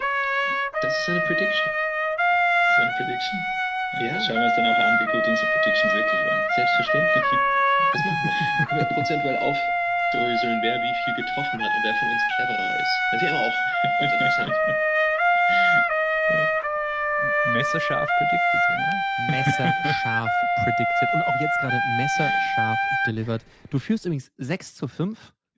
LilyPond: \new Staff \with { instrumentName = "trumpet" } { \time 4/4 \tempo 4 = 83 cis''4 dis''2 f''4 | fis''2 f''4 dis''4~ | dis''4 f''8 dis''8 cis''4 gis''4 | f''2.~ f''8 fis''8 |
gis''4 fis''2 f''4 | dis''4 f''4 dis''4 d''4~ | d''4 f''4 g''2 | f''2 g''2 | }